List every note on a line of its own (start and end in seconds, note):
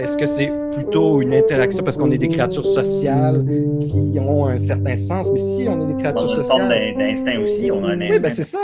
0.01 0.85 D4
0.85 1.29 G#3
1.29 1.51 A3
1.54 1.72 G3
1.72 1.94 F#3
1.95 2.16 D3
2.19 2.39 E3
2.39 2.61 F#3
2.63 3.06 G3
3.06 3.46 C3
3.46 3.90 D3
3.90 5.20 G2
5.23 5.65 G3
5.65 6.08 C4
6.10 6.94 B3
6.94 7.35 C4
7.35 7.56 G#3
7.61 7.82 G3
7.82 8.25 F3